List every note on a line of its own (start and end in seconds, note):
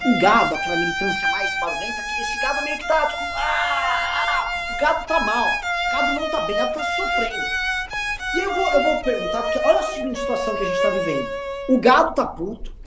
0.00 0.53 F5
0.53 1.66 G5
1.66 2.80 G#5
2.80 5.07 F5
5.07 5.62 G#5
5.62 6.18 F5
6.18 6.74 D#5
6.78 7.30 F5
7.30 7.87 F#5
7.90 8.18 G#5
8.19 8.47 F#5
8.48 9.02 F5
9.02 10.14 D#5
10.14 11.84 C#5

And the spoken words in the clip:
O gado, aquela militância mais barulhenta, esse gado meio que tá, tipo, ah, o gado tá mal, o gado não tá bem, o gado tá sofrendo. E eu vou, eu vou perguntar, porque olha a seguinte situação que a gente está vivendo. O gado tá puto,